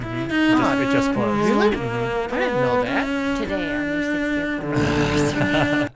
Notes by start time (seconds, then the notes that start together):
0.02 E4
0.30 D#4
0.58 C#4
1.14 G#3
1.74 A#3
2.29 B3
2.86 C#4
3.48 D4
4.61 D3
5.33 D4